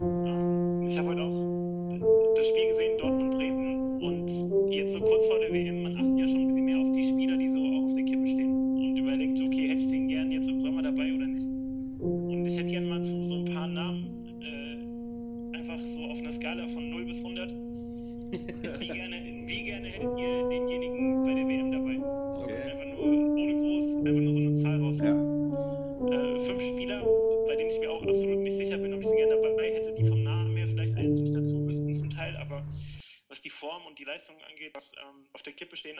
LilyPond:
\new Staff \with { instrumentName = "tuba" } { \time 4/4 \tempo 4 = 60 f2 a4 c'4 | f8 g8 a8 f8 c'2~ | c'1 | f2 ais2~ |
ais1 | b4 c'4 cis'4 d'4 | d4 d'8 cis'8 b4 a4 | g4 a4 a,4 d4 | }